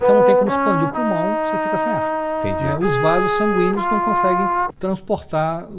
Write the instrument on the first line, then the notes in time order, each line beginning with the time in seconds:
trombone
0.00 B3
0.46 C#4
0.93 D#4
2.81 G#4
3.75 F4